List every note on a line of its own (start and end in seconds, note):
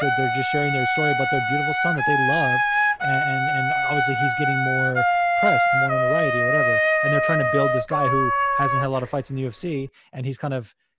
0.00 1.97 F#5
1.97 2.96 G#5
2.99 4.95 F#5
4.95 5.88 F5
5.88 7.85 D#5
7.90 8.89 C#5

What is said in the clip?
They're, they're just sharing their story about their beautiful son that they love, and, and and obviously he's getting more press, more notoriety, or whatever. And they're trying to build this guy who hasn't had a lot of fights in the UFC, and he's kind of